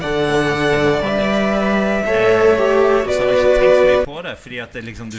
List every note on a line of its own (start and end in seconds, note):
0.00 1.00 D3
0.00 1.02 A4
0.00 2.03 D5
0.00 1.02 F#5
1.00 2.02 G3
1.00 2.04 B4
1.00 3.07 E5
2.06 3.04 A3
2.06 2.56 A4
2.06 3.07 C#5
2.57 3.02 G4
3.02 4.05 B3
3.02 4.04 F#4
3.02 4.05 B4
3.02 4.05 D5